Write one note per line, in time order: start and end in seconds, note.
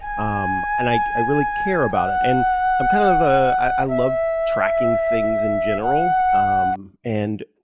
0.00 1.92 G#5
1.92 3.85 F#5
3.87 5.78 E5
5.78 6.75 F#5